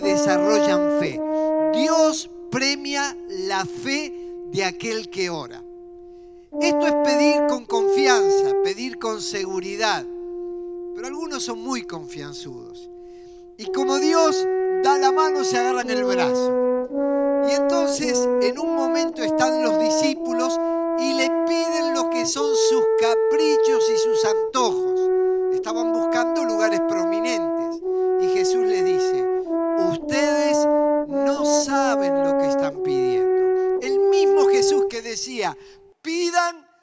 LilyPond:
\new Staff \with { instrumentName = "horn" } { \time 4/4 \tempo 4 = 55 d'4 dis'4 f'2~ | f'2 d'4 g'4 | f'1~ | f'8 fis'2 b4 cis'8~ |
cis'8 b8 e'8 dis'4 e'4.~ | e'8 a'2 fis'4 e'8~ | e'4. fis'4. e'8 d'8~ | d'8 cis'16 d'16 cis'4 fis'4 g'4 | }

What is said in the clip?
desarrollan fe. Dios premia la fe de aquel que ora. Esto es pedir con confianza, pedir con seguridad, pero algunos son muy confianzudos. Y como Dios da la mano, se agarran el brazo. Y entonces en un momento están los discípulos y le piden lo que son sus caprichos y sus antojos. Estaban buscando lugares prominentes. Y Jesús les dice, ustedes no saben lo que están pidiendo. El mismo Jesús que decía, pidan,